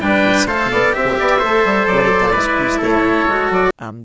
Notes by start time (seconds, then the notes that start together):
0.00 G3 D4 B4 G5
0.46 A3 A4 C5 F5
0.71 B3 D5
0.92 C4 G4 E5
1.19 B3 D5
1.39 A3 A4 C5
1.65 G3
1.87 F#3 D5
2.32 G#3 E4 B4
2.77 A3 A4 C#5
3.27 G#3 F#4
3.50 F#3 D5